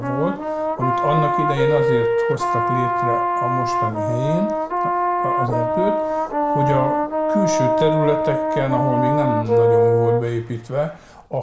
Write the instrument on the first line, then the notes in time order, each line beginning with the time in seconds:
trombone
0.00 C#4
0.38 D#4
0.80 F4
1.56 A#4
2.38 F4
3.93 D#4
4.69 F4
5.50 D#4
6.31 D4
7.09 D#4
8.67 D4
9.45 A#3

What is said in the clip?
volt, amit annak idején azért hoztak létre a mostani helyén, az erdőt, hogy a külső területeken, ahol még nem nagyon volt beépítve, a